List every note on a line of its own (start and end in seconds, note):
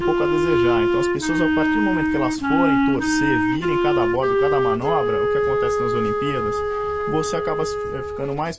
0.00 1.19 F4
1.19 2.39 D#4
2.40 2.98 C#4
2.98 3.58 D#4
3.59 4.19 F4
4.19 4.79 G4
4.79 8.38 G#4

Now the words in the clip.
pouco a desejar. Então as pessoas, a partir do momento que elas forem torcer, virem cada bordo, cada manobra, o que acontece nas Olimpíadas, você acaba eh, ficando mais